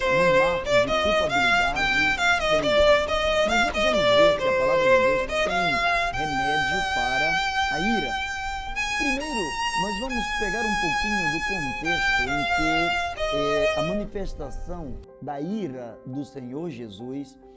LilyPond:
\new Staff \with { instrumentName = "violin" } { \time 4/4 \tempo 4 = 137 c''4. d''8 dis''4 f''4 | g''4 f''8 dis''8 d''4 dis''4 | f''8 dis''8 d''4 c''2 | dis''8 f''4. g''2~ |
g''1 | gis''4 ais''2 gis''4~ | gis''2. g''4 | f''2 dis''2 | }